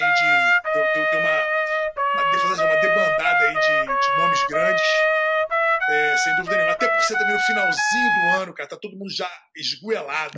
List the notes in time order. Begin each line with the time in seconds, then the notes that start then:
0.00 F5
0.64 D#5
1.96 C#5
2.57 D#5
3.23 F5
3.54 D#5
3.87 C#5
4.52 D#5
5.50 E5
5.79 F#5
6.46 D#5
6.79 E5
7.13 F#5
7.76 G#5